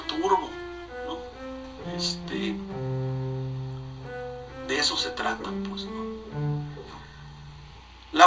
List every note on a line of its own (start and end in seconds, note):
0.00 0.45 E4
0.45 0.88 F4
0.88 1.33 B3
1.33 1.79 C4
1.83 2.28 F3
2.30 2.71 G3
2.71 4.04 C3
4.04 4.49 B3
4.50 4.95 C4
4.98 5.17 B3
5.17 5.40 A3
5.43 5.86 G3
5.86 6.31 A3
6.32 6.77 D3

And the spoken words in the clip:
turbo, ¿no? Este, de eso se trata, pues, ¿no? La